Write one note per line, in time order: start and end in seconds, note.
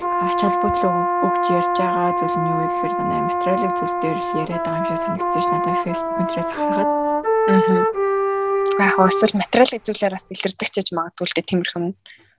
0.00 4.48 F4
4.50 5.18 E4
5.18 5.86 F4
5.86 6.55 E4
6.55 7.23 D4
7.23 7.92 A4
7.93 9.31 G4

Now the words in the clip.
ач холбогдлоо өгч ярьж байгаа зүйл нь юу вэ гэхээр дандаа материалын зүйл дээр л яриад байгаа юм шиг санагдсан ш надад Facebook интерес харахад. Аа. Яг эсвэл материалын зүйлээр бас илэрдэг ч гэж магадгүй л дээ тиймэрхэн.